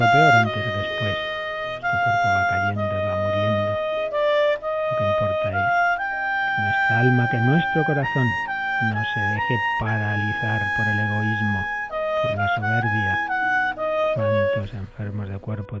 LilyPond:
\new Staff \with { instrumentName = "clarinet" } { \time 4/4 \tempo 4 = 131 f''4 dis''2. | f''2 dis''2~ | dis''4 d''4 dis''2 | f''4 g''2.~ |
g''4. ais''4 g''4 gis''8~ | gis''8 ais''4 gis''2~ gis''8~ | gis''2 dis''4 f''8 fis''8 | gis''4 fis''4 dis''4 cis''4 | }